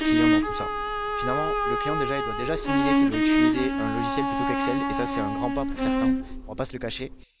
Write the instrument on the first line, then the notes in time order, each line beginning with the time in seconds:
viola
0.00 D#4
0.42 G#4
2.64 C#4
3.13 D#4
3.53 C#4
5.76 C4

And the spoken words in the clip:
client dans tout ça finalement, le client déjà, il doit déjà assimiler qu'il doit utiliser un logiciel plutôt qu'Excel. Et ça, c'est un grand pas pour certains. On va pas se le cacher.